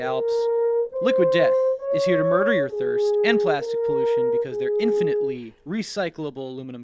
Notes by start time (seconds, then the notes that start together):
0.00 A#4
0.92 C5
1.79 C#5
2.68 G#4
3.58 A#4
4.48 G#4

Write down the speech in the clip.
Alps. Liquid Death is here to murder your thirst and plastic pollution because their infinitely recyclable aluminum